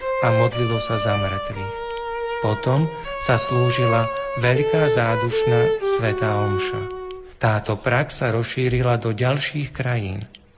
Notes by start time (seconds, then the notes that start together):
0.00 C5
0.52 D5
1.54 A#4
3.04 C#5
4.42 B4
4.53 A4
5.04 B4
5.30 A4
5.80 G4
6.04 F#4